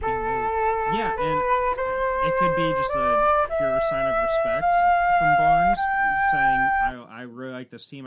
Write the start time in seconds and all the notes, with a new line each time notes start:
0.01 A4
1.17 B4
1.76 C5
2.88 D5
3.49 E5
4.60 F5
5.76 G5